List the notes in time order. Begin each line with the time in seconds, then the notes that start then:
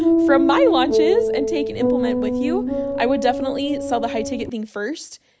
0.00 E4
0.88 A3
1.79 B3
2.67 C#4